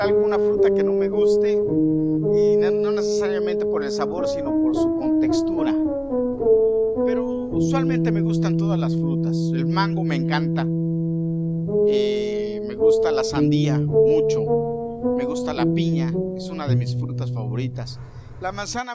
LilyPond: \new Staff \with { instrumentName = "tuba" } { \time 4/4 \tempo 4 = 108 gis4 g4 gis4 dis4 | gis2.~ gis8 cis'8 | dis'8 e'8 dis'8 e'8 dis'8 cis'8 b8 a8~ | a8 b4 e2~ e8~ |
e1~ | e4 gis2 a4 | d4 a4 ais4 b4 | e4 fis4 b,2 | }